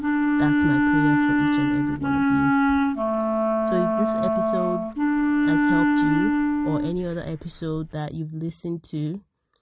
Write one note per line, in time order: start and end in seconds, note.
0.00 1.97 D4
2.00 2.95 C#4
2.95 4.91 A3
4.96 6.93 D4